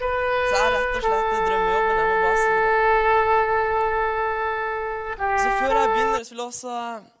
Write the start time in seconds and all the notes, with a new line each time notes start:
0.00 B4
1.02 A4
5.18 G4
5.69 A4